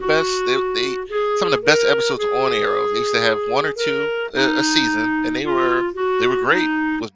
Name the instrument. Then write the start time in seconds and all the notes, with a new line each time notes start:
clarinet
0.00 F#4
1.08 G#4
1.62 A#4
2.16 G#4
3.76 A#4
4.34 D#4
5.42 F4
5.93 F#4
6.49 D#4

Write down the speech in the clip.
best they, they some of the best episodes on Arrow. They used to have one or two a, a season, and they were they were great with